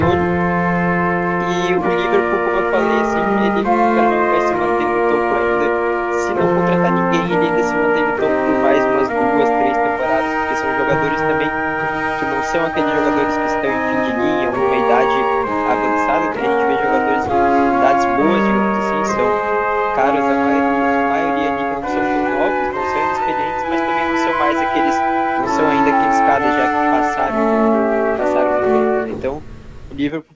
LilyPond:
<<
  \new Staff \with { instrumentName = "flute" } { \time 4/4 \tempo 4 = 66 c''2 d''4 dis''4 | f''8 dis''8 d''2 c''4 | ais'4 dis''4 f''4 g''4~ | g''2. gis''4 |
ais''4 gis''4 fis''4 f''4 | dis''2 f''2 | fis''8 gis''8 a''4 gis''8 a''16 c'''16 g''4 | a''8 g''8 fis''4 e''4 d''4 | }
  \new Staff \with { instrumentName = "trumpet" } { \time 4/4 a'2 ais'2 | c''4 ais'2 a'4 | ais'4 g'4 ais'2~ | ais'2 dis''2 |
cis''4 c''4 ais'4 gis'8 cis''8~ | cis''4 c''4 cis''2 | b'4 c''8 b'2~ b'8 | a'2~ a'8 g'8 fis'4 | }
  \new Staff \with { instrumentName = "saxophone" } { \time 4/4 f'2. g'4 | f'2.~ f'8 c'8 | d'4 dis'4 d'4 dis'4~ | dis'2 ais'4 dis'8 f'8 |
g'4 dis'4 cis'8 dis'8 f'4 | ais'4 gis'2. | fis'2 e'2~ | e'4 d'4 cis'4 d'8 fis'8 | }
  \new Staff \with { instrumentName = "double bass" } { \time 4/4 f2 ais4 a8 g8 | a4 ais2 f4 | ais4 c'4 ais4 dis'4 | dis4 dis'4 d'4 c'4 |
ais4 gis4 ais8 c'8 cis'4 | g4 gis4 cis'2 | d'4 dis'4 e'2 | cis'4 d'4 a4 b8 a8 | }
>>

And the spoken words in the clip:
olho. E o Liverpool, como eu falei, assim, ele para mim vai se manter no topo ainda. Se não contratar ninguém, ele ainda se mantém no topo por mais umas duas, três temporadas, porque são jogadores também que não são aqueles jogadores que estão em fim de linha ou numa idade avançada, né? A gente vê jogadores em idades boas, digamos assim, são caras, a maioria, a maioria ali que não são tão novos, não são inexperientes, mas também não são mais aqueles, não são ainda aqueles caras já que passaram do, passaram do tempo, né? Então, o Liverpool